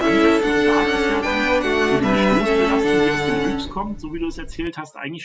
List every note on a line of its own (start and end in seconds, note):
0.00 0.42 C#4
0.00 0.41 E4
0.00 1.23 A4
0.00 0.41 E5
0.42 0.83 D4
0.42 2.45 D4
0.42 1.22 F#5
0.83 1.24 C#4
1.22 1.63 B3
1.22 1.64 B4
1.22 1.60 G5
1.60 2.03 A3
1.60 2.02 F#4
1.60 2.01 F#5
2.02 2.40 G3
2.02 2.43 B4
2.02 2.83 E5
2.40 2.81 A3
2.40 2.82 C#4
2.40 3.65 A4
2.82 3.65 D3
2.82 3.23 D4
2.82 3.65 F#5
3.26 3.67 C#4